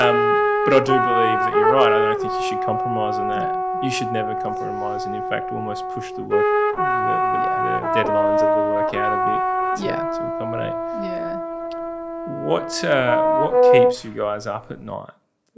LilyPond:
\new Staff \with { instrumentName = "trombone" } { \time 4/4 \tempo 4 = 138 gis'2 fis'4. gis'16 a'16 | gis'4 fis'2.~ | fis'1~ | fis'2~ fis'8 gis'4 fis'8~ |
fis'2 e'8 dis'4.~ | dis'8 fis'2 e'4.~ | e'1~ | e'2 dis'4 b4 | }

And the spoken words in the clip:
Um, but I do believe that you're right. I don't think you should compromise on that. Yeah. You should never compromise, and in fact, almost push the work, the the, Yeah. the deadlines of the work out a bit to, Yeah. to accommodate. Yeah. What uh, what keeps you guys up at night?